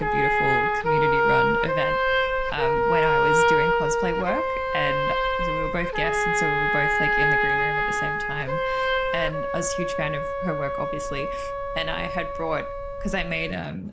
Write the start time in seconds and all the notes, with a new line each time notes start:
0.00 G#4
0.84 A#4
1.67 C5
2.57 A#4
4.24 C5
5.92 G#4
8.47 C5
9.31 C#5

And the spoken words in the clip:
a beautiful community run event. Um, when I was doing cosplay work, and so we were both guests, and so we were both like in the green room at the same time. And I was a huge fan of her work, obviously. And I had brought because I made um